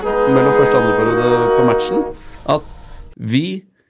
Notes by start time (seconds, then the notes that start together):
0.00 G#3 B3 D#4 G#4
1.06 D#3 A#3 F#4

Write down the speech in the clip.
mellom første og andre periode på matchen at vi